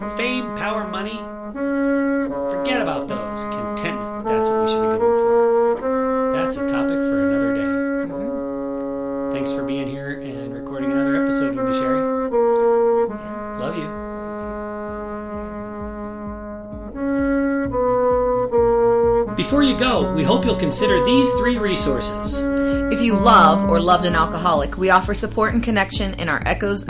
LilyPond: \new Staff \with { instrumentName = "bassoon" } { \time 4/4 \tempo 4 = 78 gis2 cis'4 cis4 | gis4. a4 ais4 c'8~ | c'8 cis'2 cis4.~ | cis2 cis'4 c'4 |
ais4 gis2.~ | gis2 cis'4 b4 | ais4 gis4 fis4 b4 | gis4 cis'4 g4 gis4 | }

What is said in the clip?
Fame, power, money, forget about those. Contentment, that's what we should be going for. That's a topic for another day. Mm-hmm. Thanks for being here and recording another episode with me, Sherry. Yeah, Love you. love you too. I'll be here. Before you go, we hope you'll consider these three resources. If you love or loved an alcoholic, we offer support and connection in our Echoes